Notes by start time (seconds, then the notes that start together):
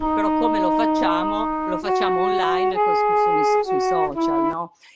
0.00 D#4
1.82 F#4
2.73 G#4
3.63 F#4
4.12 E4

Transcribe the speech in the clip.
però come lo facciamo? Lo facciamo online su, su, sui social, no?